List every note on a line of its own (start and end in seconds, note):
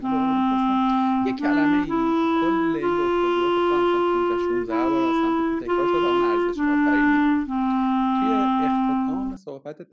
0.00 1.38 C4
1.38 1.85 D4
1.87 2.79 E4
2.79 4.67 F4
4.67 5.61 E4
5.65 6.55 F4
6.55 7.46 D4
7.46 9.33 C4